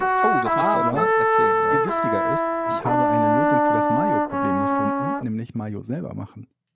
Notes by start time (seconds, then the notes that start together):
0.00 F#4
0.46 E4
0.96 A4
1.88 E4
2.87 D4
4.29 C#4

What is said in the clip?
Oh, das musst du Aber- mal erzählen, ja. Viel wichtiger ist, ich habe eine Lösung für das Mayo-Problem gefunden, nämlich Mayo selber machen.